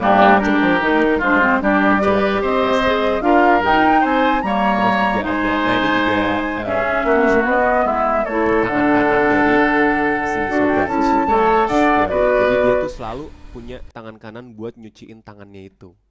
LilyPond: <<
  \new Staff \with { instrumentName = "flute" } { \time 4/4 \tempo 4 = 149 g'4 ais'2 c''4 | d''2 dis''2 | f''4 g''4 gis''4 ais''4~ | ais''4 gis''2.~ |
gis''8 e''2 dis''4 e''8~ | e''8 cis''4 fis''2~ fis''8~ | fis''2~ fis''8 g''8 a''4~ | a''4 fis''4 d''2 | }
  \new Staff \with { instrumentName = "oboe" } { \time 4/4 d'4 g'2 f'4 | g'4 b'4 c''2 | ais'2 c''4 cis''4~ | cis''4 c''2.~ |
c''8 gis'4 fis'2 e'8~ | e'8 a'2.~ a'8~ | a'1 | cis''4 d''4 b'2 | }
  \new Staff \with { instrumentName = "clarinet" } { \time 4/4 ais4 d'4 dis'4 d'8 c'8 | d'4 g'2 gis'4 | f'4 dis'2 ais4~ | ais4 dis'2.~ |
dis'8 cis'2 b4.~ | b8 e'4 d'2~ d'8~ | d'2 fis'4 e'4 | a'2 fis'2 | }
  \new Staff \with { instrumentName = "bassoon" } { \time 4/4 g4. f8 dis4 gis4 | g2 c'2 | d'4 dis'4 c'4 g4~ | g4 gis2.~ |
gis8 cis'4 ais4 b4 gis8~ | gis8 a4 d2~ d8~ | d2 d'4 cis'4 | a4 d'4 b2 | }
>>